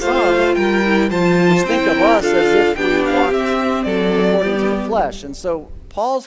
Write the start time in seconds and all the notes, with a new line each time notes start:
0.00 A3 F4 C5 F5
0.54 G3 A#4 G5
0.85 E4
1.08 F3 F4 C5 A5
1.63 C4 E4 G5
1.94 A#4
2.18 D4 F4 A4 F5
2.75 B3 D4 G4 G5
3.05 F5
3.28 C4 E5
3.83 F#3 A4 D5
4.41 G3 B3 G4